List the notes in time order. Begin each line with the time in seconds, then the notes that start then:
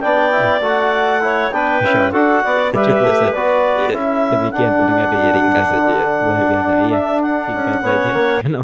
0.00 B3 D4 D5 G5
0.31 E4
0.60 A3 F#4 F#5
1.21 E4 C#5
1.51 B3 D4 B4 G5
1.83 C#4 E4
2.12 D4 F#4 A4 F#5
2.43 B3 D5
2.73 G3 G4 B4 E5
3.02 A3
3.32 B3 F#4 D5
3.92 C#4 E4 A4 E5
4.51 D4 F#5
5.74 D3
6.33 D4
6.91 E5
7.21 F#5
7.53 C#4
7.81 B3 C#4 C#5
8.13 A#3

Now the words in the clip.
alam. Iya. Masya Allah. Cukup Ustaz. Iya, Demikian pendengar di diringkas saja ya. Luar biasa. Iya. Singkat saja karena